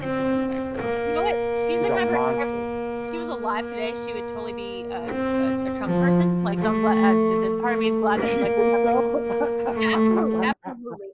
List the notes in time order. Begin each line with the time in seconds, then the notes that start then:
0.00 C4
0.80 A#3
5.10 C4
5.87 F3
6.62 A3
8.20 A#3
9.76 A3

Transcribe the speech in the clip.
interesting life, though. you know what? She's the She's a kind of person. If she was alive today, she would totally be a, a, a Trump person. Like, so I'm glad. Uh, the, the part of me is glad that like so? absolutely, absolutely,